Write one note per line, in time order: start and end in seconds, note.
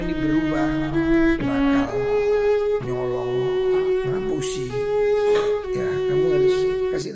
0.00 0.92 D#4
0.92 1.39 E4
1.40 1.87 C#4
1.87 2.81 G#4
2.83 4.70 F#4
4.70 5.63 G#4
5.63 7.02 F#4